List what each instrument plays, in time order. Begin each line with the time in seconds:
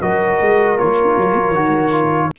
0.00 tuba F#3, trombone F#4, horn A#4, trumpet D#5
0.41 tuba G#3
0.77 tuba A#3, trombone F4, trumpet C#5
1.17 tuba F#3
1.54 tuba D#3, trombone F#4
1.91 trombone F4